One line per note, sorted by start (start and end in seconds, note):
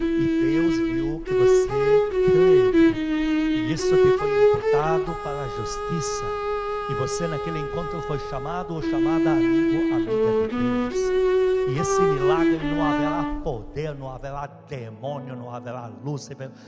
0.00 1.24 E4
1.26 1.68 F#4
1.69 2.11 G#4
2.11 2.72 F#4
2.72 2.93 E4
2.93 3.76 D#4
3.79 4.18 F#4
4.18 4.60 G#4
4.62 4.83 A4
4.84 5.05 F#4
5.06 8.81 G#4
8.81 10.07 E4
10.07 10.49 A3
10.51 10.90 B3
10.90 11.74 F#4
11.77 12.18 G4
12.18 12.36 F#4
12.36 12.57 E4
12.61 13.45 D4